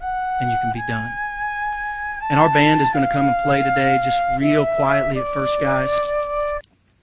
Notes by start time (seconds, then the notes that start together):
0.00 F#5
0.74 G#5
2.20 A5
2.93 F5
4.40 E5
5.14 D5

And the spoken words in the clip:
and you can be done. And our band is going to come and play today, just real quietly at first, guys.